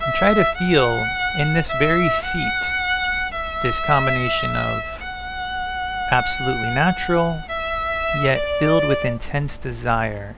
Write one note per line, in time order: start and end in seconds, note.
0.00 0.54 E5
0.54 1.65 F#5
1.68 2.22 E5
2.22 3.31 F#5
3.31 4.97 E5
5.00 7.48 F#5
7.48 8.31 E5
8.34 9.17 D5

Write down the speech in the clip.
and try to feel in this very seat this combination of absolutely natural yet filled with intense desire